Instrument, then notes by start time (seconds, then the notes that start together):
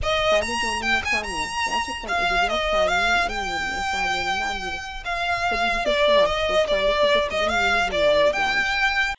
violin
0.02 D#5
0.41 A#5
0.82 G5
1.04 G#5
1.23 A#5
2.08 F5
2.48 D#5
2.88 F5
3.29 G5
5.04 F5
5.85 D5
6.25 D#5
6.67 D5
7.30 D#5
7.48 F5
7.91 D5
8.32 G5